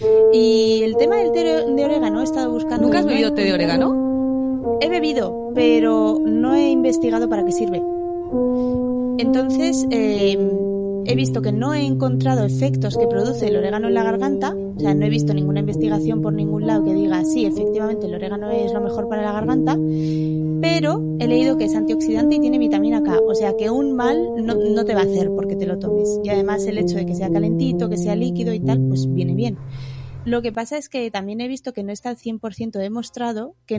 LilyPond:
\new Staff \with { instrumentName = "tuba" } { \time 4/4 \tempo 4 = 65 a4 ais4 dis'4 d'4 | c'4 ais4 dis'4 e'4 | f'4 b4 c'4 g4 | c2 ais8 gis8 g4 |
d4 dis4 dis'4 gis4 | ais4 dis2 dis'4 | d'4 a4 ais8 gis8 g4 | gis8 g8 f8 e8 f4 c4 | }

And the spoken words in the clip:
Y el tema del té de orégano he estado buscando. ¿Nunca has bebido té de orégano? He bebido, pero no he investigado para qué sirve. Entonces, eh, he visto que no he encontrado efectos que produce el orégano en la garganta. O sea, no he visto ninguna investigación por ningún lado que diga, sí, efectivamente, el orégano es lo mejor para la garganta. Pero he leído que es antioxidante y tiene vitamina K. O sea, que un mal no te va a hacer porque te lo tomes. Y además el hecho de que sea calentito, que sea líquido y tal, pues viene bien. Lo que pasa es que también he visto que no está al 100% demostrado que